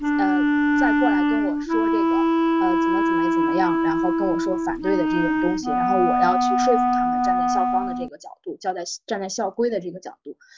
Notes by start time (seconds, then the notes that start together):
0.00 D4
1.66 E4
4.79 D#4
5.61 B3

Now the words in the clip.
呃，再过来跟我说这个。呃，怎么怎么怎么样，然后跟我说反对的这种东西，然后我要去说服他们，站在校方的这个角度，站在站在校规的这个角度。